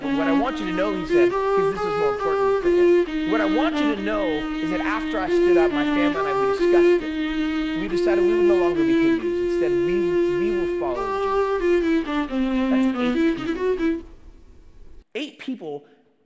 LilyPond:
\new Staff \with { instrumentName = "viola" } { \time 4/4 \tempo 4 = 137 cis'4 dis'4. f'8 g'4 | gis'4 g'4 f'4 dis'4~ | dis'8 d'8 dis'2. | f'4 d'4 g'4 f'4 |
dis'2 f'2 | e'4 f'2.~ | f'4 g'4. f'8 e'8 d'8 | c'4. b8 e'8 dis'16 e'16 fis'8 e'8 | }